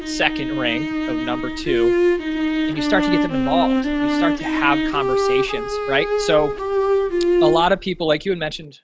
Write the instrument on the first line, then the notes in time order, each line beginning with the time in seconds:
viola
0.00 D#4
1.65 F4
2.19 D#4
2.76 D4
3.29 C4
3.83 D4
4.39 D#4
4.92 G4
5.48 G#4
6.58 G4
7.10 F4